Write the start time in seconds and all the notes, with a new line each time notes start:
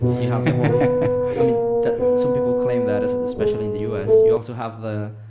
0.00 B2
0.68 B3
1.36 A#3
1.99 B3
3.38 G#3
4.06 A3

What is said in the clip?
You have the whole. I mean, that, some people claim that, especially in the U.S. You also have the